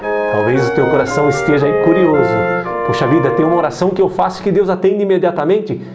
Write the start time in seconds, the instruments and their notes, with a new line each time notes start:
0.00 tuba G#3, trombone D#4, horn C5, trumpet G#5
0.52 tuba A#3, trombone C#4, horn A#4, trumpet F#5
0.77 tuba C4, trombone D#4
1.06 tuba C#4, trombone F4, horn G#4, trumpet F5
1.32 trombone G4, horn A#4
1.57 tuba G#3, trombone G#4, horn C5, trumpet D#5
2.12 tuba F3, trombone A4, trumpet F5
2.64 tuba A#3, trombone F4, horn A#4, trumpet D5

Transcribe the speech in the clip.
Talvez o teu coração esteja aí curioso. Puxa vida, tem uma oração que eu faço que Deus atende imediatamente?